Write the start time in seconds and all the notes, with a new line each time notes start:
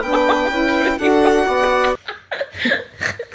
0.00 B3 D4 B4 G5
0.49 C#4 E4
0.98 D4 F#4 A4 F#5
1.46 B3 D5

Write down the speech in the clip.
Entschuldigung.